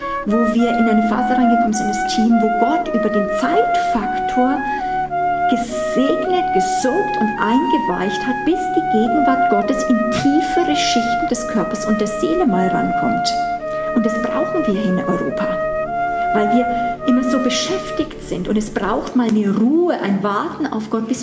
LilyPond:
\new Staff \with { instrumentName = "flute" } { \time 4/4 \tempo 4 = 106 cis''8 dis''8 f''4 fis''8 f''8 fis''4 | f''4 dis''4 f''4 fis''4 | gis''8 fis''8 f''4 dis''4 fis''4 | gis''4 ais''4 gis''4 fis''4 |
f''4 dis''4 fis''4 f''4 | dis''2 f''2 | dis''2 cis''4 dis''4 | f''2 dis''2 | }